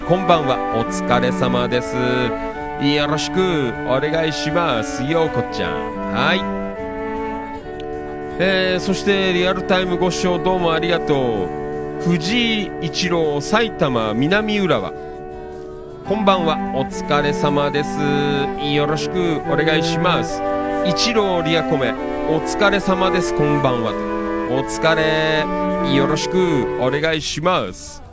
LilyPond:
<<
  \new Staff \with { instrumentName = "flute" } { \time 4/4 \tempo 4 = 71 d''2 e''4 fis''4~ | fis''2. e''4~ | e''8 d''2.~ d''8~ | d''1~ |
d''1~ | d''2. b'4 | d''4 e''4 a'4 d''4~ | d''4 cis''4 d''4 b'4 | }
  \new Staff \with { instrumentName = "flute" } { \time 4/4 fis'8 g'8 a'2.~ | a'2 b'2 | a'4 fis'2.~ | fis'1~ |
fis'2. g'4 | a'4 g'4. fis'8 g'4~ | g'2 fis'4 gis'8 a'8 | b'4 a'2. | }
  \new Staff \with { instrumentName = "viola" } { \time 4/4 d'2 cis'4 d'4~ | d'1 | cis'4 a2.~ | a1~ |
a2. b4 | a4 b4 a4 e'4 | d'4 c'4 d'8 e'8 f'4 | e'2 d'8 e'8 fis'4 | }
  \new Staff \with { instrumentName = "cello" } { \time 4/4 b4 fis4 a4 d4~ | d4 d'8 cis'8 b8 a8 g4 | a4 d2.~ | d1~ |
d2. g4 | fis4 g4 d4 e4 | b4 c'2 b8 a8 | gis4 a4 fis4 d4 | }
>>